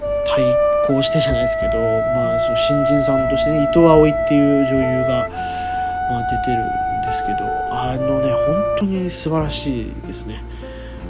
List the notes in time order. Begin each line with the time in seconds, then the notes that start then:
0.00 D5
0.88 E5
5.30 F#5
7.94 D5